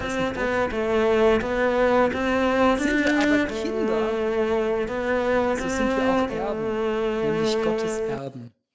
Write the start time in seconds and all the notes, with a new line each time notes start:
0.00 C4
0.35 B3
0.71 A3
1.41 B3
2.13 C4
2.78 D4
3.48 A3
4.87 B3
5.59 C4
6.28 A3